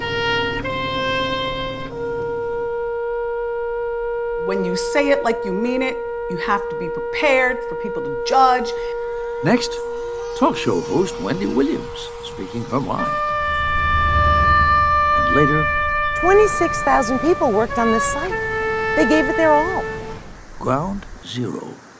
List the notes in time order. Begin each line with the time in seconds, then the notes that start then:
0.00 A#4
0.63 C5
1.89 A#4
12.97 D5
17.68 C#5
18.29 A4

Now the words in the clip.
When you say it like you mean it, you have to be prepared for people to judge. Next, talk show host Wendy Williams speaking her mind. And later, 26,000 people worked on this site. They gave it their all. Ground Zero,